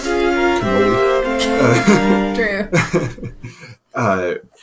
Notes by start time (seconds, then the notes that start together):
0.00 C#4 F4 G#4 F5
0.34 A#4
0.60 C4 G4 C5 E5
0.92 A#3
1.22 A3 C4 F5
1.82 G3 D4 A#4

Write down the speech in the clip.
cannoli. Uh, Drew. uh,